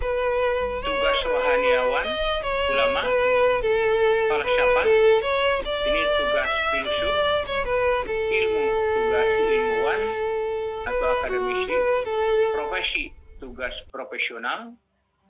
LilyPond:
\new Staff \with { instrumentName = "violin" } { \time 4/4 \tempo 4 = 149 b'2 cis''4 b'4~ | b'4 dis''4 cis''4. b'8~ | b'4 a'2 b'4 | a'4 cis''4 d''2 |
e''4 d''4. cis''8 b'4 | a'1~ | a'2. b'4 | fis'4 b'4 a'2 | }